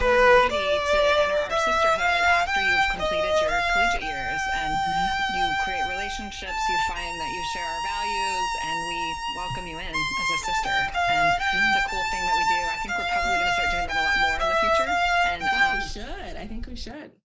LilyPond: \new Staff \with { instrumentName = "violin" } { \time 4/4 \tempo 4 = 121 b'4 d''2 e''4 | f''4 g''4 dis''4 f''4 | g''1~ | g''4 a''4 ais''2~ |
ais''1 | c'''4 a''8 g''8 f''4 g''4 | a''2 f''2 | g''4 e''4 f''4 g''4 | }